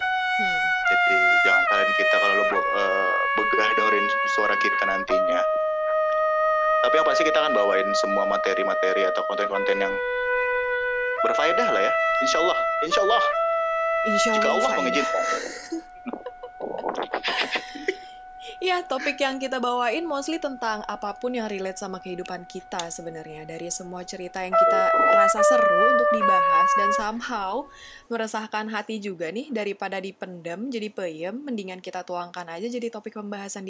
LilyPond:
\new Staff \with { instrumentName = "trumpet" } { \time 4/4 \tempo 4 = 71 fis''4 f''4 dis''4 cis''4~ | cis''2 dis''2~ | dis''2.~ dis''16 b'8.~ | b'4~ b'16 e''2 d''8 e''16~ |
e''2~ e''16 fis''4.~ fis''16~ | fis''1~ | fis''1~ | fis''4 e''4 d''4 cis''4 | }